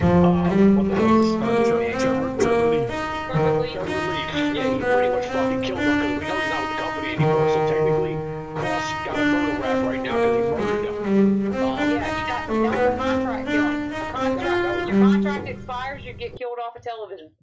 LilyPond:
\new Staff \with { instrumentName = "double bass" } { \time 4/4 \tempo 4 = 125 f4 g4 a4 ais4 | c'4 ais4 dis'4 dis4 | dis'4 d'8 c'8 b4 c'4 | d'4 dis'2 dis4~ |
dis2 dis'4 d'4 | c'4 ais4 gis4 g4 | c'8 d'8 dis'4 a8 b8 c'4 | d'4 dis'8 c'8 f'4 g4 | }